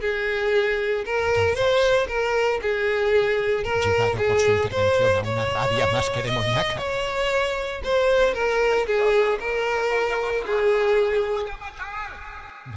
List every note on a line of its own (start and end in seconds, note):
0.00 1.04 G#4
1.05 1.55 A#4
1.55 2.07 C5
2.08 2.60 A#4
2.62 3.64 G#4
3.64 4.16 A#4
4.17 4.70 G#4
4.71 5.23 C5
5.24 6.26 C#5
6.26 6.77 D#5
6.77 7.81 C#5
7.84 8.34 C5
8.34 8.86 A#4
8.86 9.38 G#4
9.39 10.44 A#4
10.45 11.50 G#4